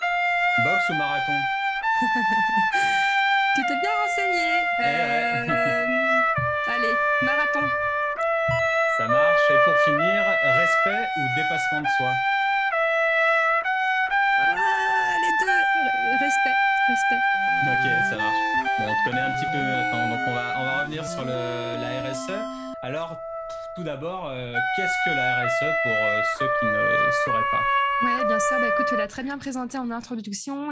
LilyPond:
\new Staff \with { instrumentName = "trumpet" } { \time 4/4 \tempo 4 = 66 f''4 g''4 a''4 g''4 | f''2 e''4 d''4~ | d''4 e''4 d''4 e''4 | fis''4 g''4 e''4 fis''8 g''8 |
a''4 g''2. | a''8 g''16 a''16 fis''2 e''4~ | e''2. fis''4 | e''4 d''4 cis''4 d''4 | }